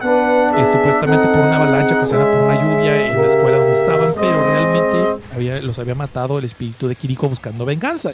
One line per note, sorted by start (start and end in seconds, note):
0.00 1.05 B3
0.00 1.05 D4
0.00 0.51 B4
0.00 0.52 F#5
0.51 1.03 G#4
0.51 1.04 E5
1.05 2.09 C4
1.05 2.09 D#4
1.05 1.56 A4
1.05 2.09 F#5
1.58 3.10 G#4
2.09 3.13 G#3
2.09 3.11 C#4
2.09 4.16 E5
3.10 4.14 C#3
3.10 4.17 A#3
3.10 4.14 G4
4.14 5.17 G#3
4.14 5.20 C4
4.14 5.19 G#4
4.14 5.19 D#5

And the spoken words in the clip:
eh, supuestamente por una avalancha ocasionada por una lluvia en la escuela donde estaban, pero realmente había, los había matado el espíritu de Kiriko buscando venganza.